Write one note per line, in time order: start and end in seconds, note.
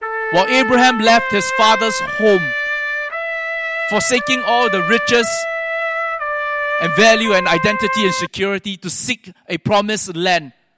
0.01 1.05 A4
1.05 2.06 C5
2.06 3.10 D5
3.10 4.14 E5
4.16 5.20 D5
5.20 6.19 E5
6.19 7.22 D5
7.24 8.27 C5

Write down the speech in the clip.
while Abraham left his father's home, forsaking all the riches and value and identity and security to seek a promised land,